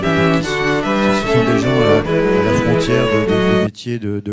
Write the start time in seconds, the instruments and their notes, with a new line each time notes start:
0.00 cello E3, viola C#4, violin G4 E5
0.41 cello D3, viola D4, violin F#4 F#5
0.82 cello G3, violin B4 E5
1.21 cello A3, viola C#4, violin A4
1.45 violin G4
1.61 cello D3, violin F#4 D5
1.68 viola A3
2.04 cello E3, viola G#3, violin E4 B4
2.23 cello F#3
2.45 cello G#3, viola B3
2.65 cello E3, viola G#3
2.85 cello A3, viola A3, violin C#5
3.09 cello G#3
3.26 cello F#3, violin F#4 D#5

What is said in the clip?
euh, Donc, qui, ce sont des gens à la, à la frontière des, des, des métiers de, de